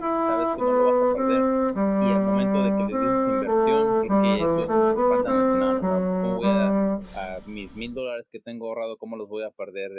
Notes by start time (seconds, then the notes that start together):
0.00 E4
0.57 B3
1.15 C4
1.74 G3
2.90 C4
3.45 A3
4.08 G3
4.37 E3
4.67 A3
4.94 B3
5.26 C4
5.80 F#3
6.41 G3